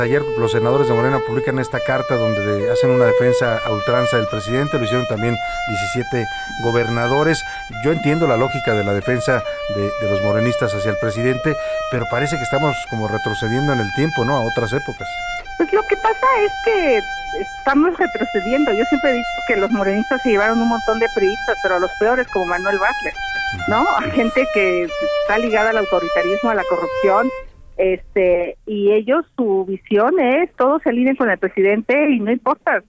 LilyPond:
\new Staff \with { instrumentName = "violin" } { \time 4/4 \tempo 4 = 70 a'2 d''4 b'4 | d''4 dis''4 f''4 g''4~ | g''4 f''4. dis''8 d''4~ | d''4 dis''4 f''4 g''4~ |
g''4. f''8 g''2~ | g''4 f''2 g''4~ | g''2 gis''4 g''8 f''8 | dis''4 d''8 dis''16 f''16 d''4 c''4 | }